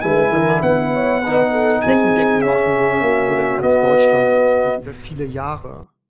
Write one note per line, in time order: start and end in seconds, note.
0.00 0.31 G#3
0.00 1.22 E4
0.00 0.31 B4
0.00 0.60 G#5
0.31 0.61 E3
0.31 0.61 A#4
0.61 1.81 B3
0.61 0.92 B4
0.61 1.81 F#5
0.93 1.20 C#5
1.20 2.42 D#4
1.20 1.50 B4
1.51 1.81 A4
1.81 2.42 C4
1.81 3.03 G#4
1.81 2.41 G#5
2.41 3.62 C#4
2.41 3.01 C#4
2.41 3.61 E5
3.01 3.61 A#3
3.01 4.83 F#4
3.61 4.81 B3
3.61 4.82 B3
3.61 4.82 D#5